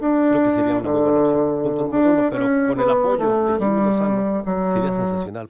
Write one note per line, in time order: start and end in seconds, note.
0.00 0.83 D4
0.83 1.88 D3
1.90 2.32 D4
2.32 2.74 C#4
2.76 3.18 B3
3.18 3.58 A3
3.58 4.43 G3
4.45 5.27 F#3